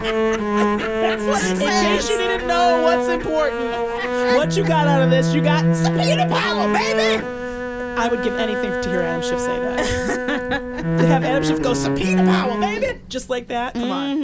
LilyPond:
\new Staff \with { instrumentName = "cello" } { \time 4/4 \tempo 4 = 150 a4 gis4 a4 gis8 fis8 | gis4 ais4 b2 | ais2 b4 e4~ | e1 |
gis4 a4 b2~ | b1~ | b2. e4 | dis4 cis4 fis4 gis4 | }